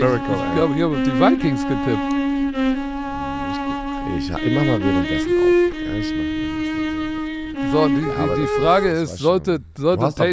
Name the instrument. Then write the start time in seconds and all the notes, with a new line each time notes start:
viola
0.00 C#4
0.92 C4
1.39 C#4
2.53 C4
2.74 C#4
4.36 D#4
4.80 C#4
5.03 D#4
5.25 F4
5.72 D#4
7.54 C#4
8.01 G#4